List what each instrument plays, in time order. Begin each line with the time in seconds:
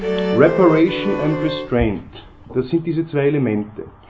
0.00 cello F#3, viola A3, violin A4 D5
0.41 cello E3, violin G4 C5
0.83 cello D3, viola D4, violin F#4 B4
1.28 violin C5